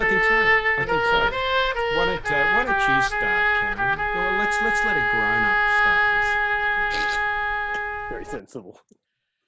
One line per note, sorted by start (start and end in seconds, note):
0.00 0.87 A4
0.87 1.31 A#4
1.31 1.74 C5
1.74 2.19 A#4
2.24 2.66 G#4
2.66 3.10 G4
3.10 3.76 G#4
3.77 3.96 G4
3.96 8.38 G#4